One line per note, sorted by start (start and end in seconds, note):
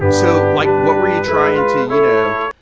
0.00 0.60 G2
0.00 0.62 B3
0.00 0.63 D4
0.00 0.63 G4
0.60 1.23 G3
0.60 1.25 D4
0.60 1.26 G4
0.60 1.89 B4
1.26 1.89 G#3
1.26 1.55 E4
1.26 1.89 B4
1.55 1.86 F4
1.88 2.51 A3
1.88 2.51 E4
1.88 2.51 A4
1.88 2.51 C#5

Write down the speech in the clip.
So, like, what were you trying to, you know,